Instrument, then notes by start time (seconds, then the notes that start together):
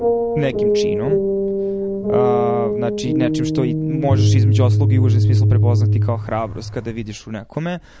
tuba
0.00 A#3
0.53 G#3
1.04 G3
2.02 G#3
3.05 D#3
4.08 G#2